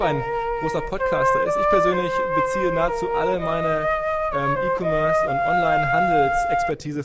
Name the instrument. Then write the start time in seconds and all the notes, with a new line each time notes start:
flute
0.00 A#4
0.98 C5
1.46 D5
1.92 C5
2.87 A#4
3.38 D#5
4.31 C#5
4.55 C5
4.81 D#5
5.27 F5